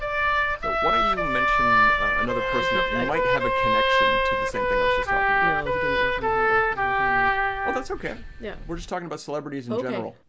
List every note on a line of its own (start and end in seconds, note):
0.00 0.56 D5
0.61 1.16 E5
1.16 2.27 D5
2.27 3.11 C5
3.13 3.39 B4
3.39 4.51 C5
4.53 5.06 B4
5.06 5.62 G4
5.65 6.21 B4
6.21 6.76 A4
6.76 7.88 G4